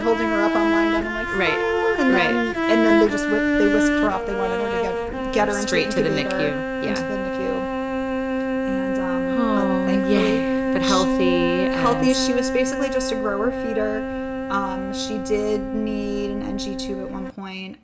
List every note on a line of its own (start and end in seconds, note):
0.00 1.02 E4
1.02 2.55 F4
2.55 3.06 E4
3.09 4.10 D4
4.10 5.12 A#3
5.12 17.30 C4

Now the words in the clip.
holding her up, I'm lying down, I'm like, Right. "Smile," and then Right. and then they just whi- they whisked her off. They wanted her to get get her into the. Straight to the NICU. Yeah. into the NICU. And um, oh, but thankfully, yay. But healthy. and- healthy. She was basically just a grower feeder. Um, she did need an NG tube at one point,